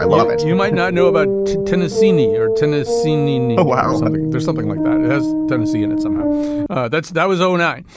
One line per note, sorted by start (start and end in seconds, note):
0.00 0.93 A#3
0.95 1.90 G3
1.91 2.85 A3
2.85 3.81 A#3
3.81 4.75 D#3
4.75 6.18 D#4
6.19 6.66 D4